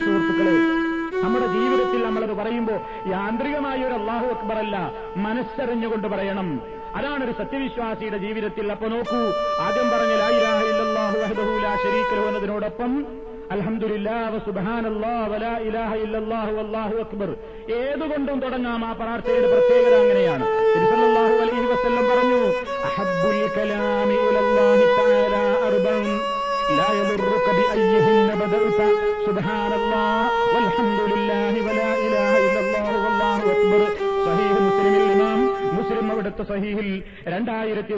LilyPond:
\new Staff \with { instrumentName = "violin" } { \time 4/4 \tempo 4 = 53 e'4 fis'4 a'2~ | a'1 | d''2 b'4 a'4~ | a'1~ |
a'4 b'4 a'4 b'4 | cis''4 b'2 cis''4 | b'8 a'8 gis'4 ais'2 | c''4 ais'8 gis'8 g'2 | }